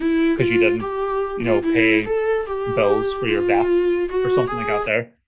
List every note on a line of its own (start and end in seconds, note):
0.00 0.37 E4
0.37 0.78 F4
0.80 1.41 G4
1.44 1.62 F4
1.62 2.03 E4
2.05 2.46 A4
2.46 3.27 G4
3.27 4.09 F4
4.09 4.47 F#4
4.47 4.88 G#4